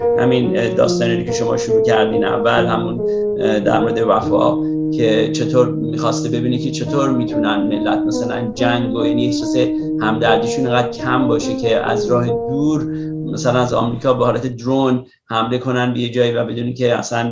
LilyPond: \new Staff \with { instrumentName = "tuba" } { \time 4/4 \tempo 4 = 142 ais4 fis4 f4 ais4 | a4 ais4 f4 gis4 | g8 dis8 ais4 dis2~ | dis1~ |
dis16 dis'4 d'4 dis'4 b8.~ | b16 c'4 d'4 dis'4 dis8.~ | dis16 ais4.~ ais16 dis'8 d'8 c'8 ais8 | gis8 f8 ais4 dis2 | }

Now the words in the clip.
همین داستانی که شما شروع کردین. اول همون در مورد وفا که چطور می‌خواسته ببینه که چطور می‌تونن ملت مثلا جنگ و یعنی احساس همدردیشون اینقدر کم باشه که از راه دور مثلا از آمریکا به حالت درون حمله کنن به یه جایی و بدونی که اصلا